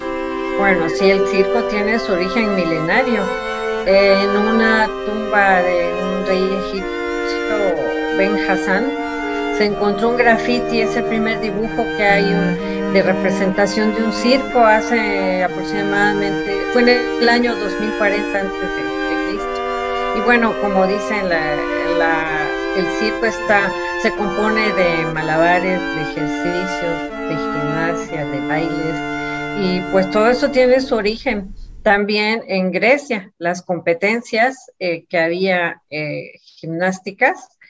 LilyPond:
<<
  \new Staff \with { instrumentName = "violin" } { \time 4/4 \tempo 4 = 62 c''4 d''4 e''4 fis''4 | g''4 dis''2 f''4 | g''4 f''4 dis''2 | g''4 dis''4 f''2 |
g''2 gis''4 g''4 | f''4 dis''4 d''4 g''4 | a''4 g''4 a''8 g''8 f''4 | e''4 f''2. | }
  \new Staff \with { instrumentName = "viola" } { \time 4/4 g'2 c''2 | d''4 c''2 ais'4~ | ais'4. gis'8 g'2 | ais'2 c''4 ais'4~ |
ais'2.~ ais'8 c''8 | d''4 c''4 b'4 c''4~ | c''4 d''4 a'2~ | a'1 | }
  \new Staff \with { instrumentName = "clarinet" } { \time 4/4 e'4 g'2 a'4 | g'2 gis'4 f'4 | dis'4 d'4 ais2 | dis'8 d'8 dis'2 d'4 |
dis'4 g'4 f'4 g'4~ | g'2 f'4 g'4 | f'2 e'4 d'4 | cis'4 d'2. | }
  \new Staff \with { instrumentName = "cello" } { \time 4/4 c'4 b4 c'4 b8 a8 | b4 c'2 d'4 | dis'4 ais4 dis2~ | dis8 f8 g4 gis4 ais4 |
dis4 dis'4 d'4 dis'4 | b4 c'4 d'4 e'4 | f'4 b4 cis'4 d'4 | a4 d2. | }
>>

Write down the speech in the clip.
Bueno, sí, el circo tiene su origen milenario. En una tumba de un rey egipcio, Ben Hassan, se encontró un graffiti, es el primer dibujo que hay de representación de un circo hace aproximadamente, fue en el año 2040 antes de, Cristo. Y bueno, como dicen, el circo está, se compone de malabares, de ejercicios, de gimnasia, de bailes, y pues todo eso tiene su origen también en Grecia, las competencias eh, que había eh, gimnásticas